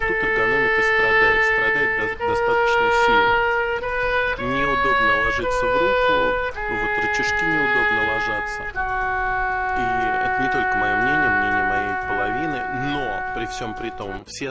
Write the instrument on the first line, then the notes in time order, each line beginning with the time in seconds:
oboe
0.00 A4
2.19 A#4
3.81 B4
4.37 C#5
5.42 B4
6.55 G#4
8.74 F#4